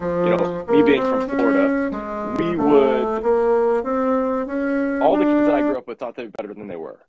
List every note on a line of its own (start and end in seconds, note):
0.00 0.64 F3
0.67 0.95 A#3
0.95 1.27 C4
1.27 1.91 C#4
1.91 2.54 G#3
2.57 3.21 A3
3.22 3.83 A#3
3.83 4.46 C4
4.46 5.10 C#4
5.12 5.75 D4